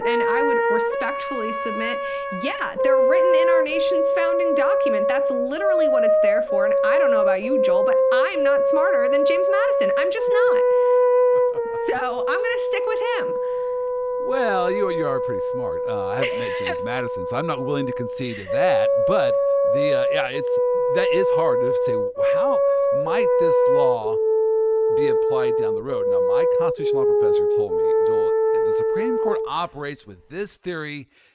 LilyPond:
\new Staff \with { instrumentName = "horn" } { \time 4/4 \tempo 4 = 65 ais'4 cis''2 c''4 | cis''2 dis''4 cis''4 | c''4 cis''2 b'4~ | b'8 ais'8 b'2.~ |
b'1 | cis''2 b'2 | cis''4 b'4 a'2 | b'4 gis'4 a'2 | }